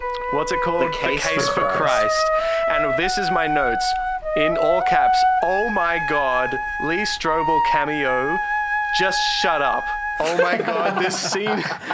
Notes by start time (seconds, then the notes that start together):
0.00 B4
1.22 C#5
1.81 D#5
2.40 E5
3.00 F#5
4.21 D#5
4.50 E5
4.80 F#5
5.40 G#5
7.24 A#5
7.83 G#5